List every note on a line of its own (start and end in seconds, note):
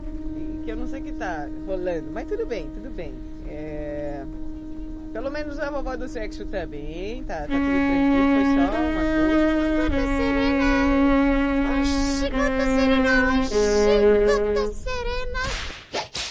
0.00 7.48 D#4
7.48 8.68 C#4
8.72 9.90 D#4
9.90 12.30 C#4
12.31 13.50 C4
13.50 14.70 G#3